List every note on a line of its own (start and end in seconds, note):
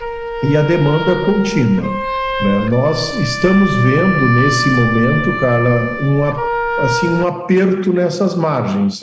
0.00 1.82 A#4
1.82 2.71 C5
2.71 6.34 D5
6.36 7.24 A#4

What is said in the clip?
e a demanda contínua. Né? Nós estamos vendo nesse momento, Carla, um, assim, um aperto nessas margens.